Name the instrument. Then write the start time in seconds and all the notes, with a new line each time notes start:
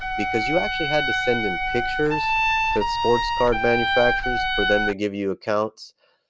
oboe
0.00 F#5
2.09 A5
2.79 A#5
3.51 G5
4.22 F#5